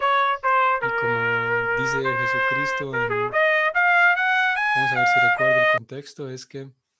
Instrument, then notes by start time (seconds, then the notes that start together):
trumpet
0.00 C#5
0.43 C5
0.81 A#4
2.04 C5
2.92 A#4
3.09 G#4
3.32 D#5
3.74 F5
4.16 F#5
4.56 G#5
4.95 F5
5.37 D#5